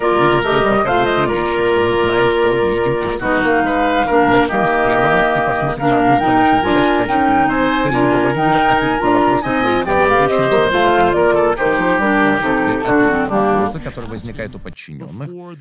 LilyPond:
<<
  \new Staff \with { instrumentName = "flute" } { \time 4/4 \tempo 4 = 140 d''4 dis''4 f''8 dis''8 d''4~ | d''2.~ d''8 dis''8 | f''2~ f''8 dis''4.~ | dis''4. f''4 g''4 gis''8~ |
gis''8 g''4 gis''2 g''8~ | g''8 gis''8 ais''4 gis''4 g''8 f''8 | dis''4 f''4 d''4 c''4 | ais'4 a'2 g'4 | }
  \new Staff \with { instrumentName = "oboe" } { \time 4/4 ais'2 c''4 ais'4~ | ais'2.~ ais'8 fis'8~ | fis'8 b'4 ais'4 g'4.~ | g'4. ais'2~ ais'8~ |
ais'4. c''4 ais'4.~ | ais'2 dis''4 d''4 | c''2 ais'8 a'8 g'4~ | g'2 fis'4 d'4 | }
  \new Staff \with { instrumentName = "clarinet" } { \time 4/4 f'4 g'4 f'2~ | f'2.~ f'8 dis'8~ | dis'4. d'4 ais4.~ | ais4. d'4 dis'4 f'8~ |
f'8 dis'2 f'4 dis'8~ | dis'4 f'4 dis'8 f'8 g'4~ | g'4 f'2 dis'4 | d'4 dis'4 d'8 c'8 ais4 | }
  \new Staff \with { instrumentName = "bassoon" } { \time 4/4 ais4 a8 g8 a4 ais4~ | ais2.~ ais8 b8 | ais8 gis4 ais4 dis4.~ | dis4. ais4 dis'4 d'8~ |
d'8 cis'4 c'4 d'4 dis'8~ | dis'4 d'4 c'4 b4 | c'8 ais8 a4 ais4 dis8 f8 | g4 c4 d4 g4 | }
>>